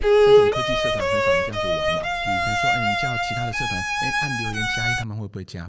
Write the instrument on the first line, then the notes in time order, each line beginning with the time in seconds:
violin
0.02 G#4
0.52 D#5
0.99 C#5
1.52 D#5
2.03 F5
3.52 G#5
4.53 F#5